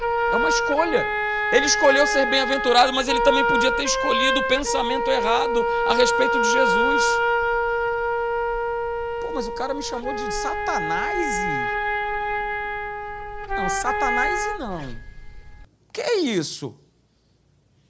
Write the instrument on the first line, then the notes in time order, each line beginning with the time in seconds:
oboe
0.00 A#4
0.76 G#4
3.07 A#4
3.84 C5
4.64 A#4
10.02 G#4
13.47 G4
13.84 G#4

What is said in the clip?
É uma escolha. Ele escolheu ser bem-aventurado, mas ele também podia ter escolhido o pensamento errado a respeito de Jesus. Pô, mas o cara me chamou de Satanás e. Não, Satanás e não. Que é isso?